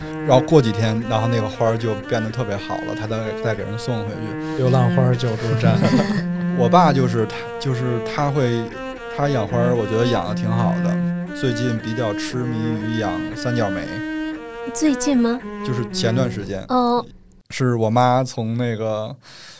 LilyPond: \new Staff \with { instrumentName = "cello" } { \time 4/4 \tempo 4 = 117 dis4 ais4 c'4 ais8 c'8 | d'8 ais8 dis'4 a4 ais4 | dis4 f4 ais8 a8 g4 | f2 ais4 a4 |
ais4 c'8 ais8 a8 f8 c'4 | f2 d'4 dis'4 | dis4 dis'4 d'4 dis'4 | ais4 b8 ais8 gis4 fis4 | }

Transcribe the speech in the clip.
然后过几天，然后那个花儿就变得特别好了，他再给再给人送回去。流浪花救助站，我爸就是他，就是他会他养花儿，我觉得养的挺好的。最近比较痴迷于养三角梅，最近吗？就是前段时间哦，是我妈从那个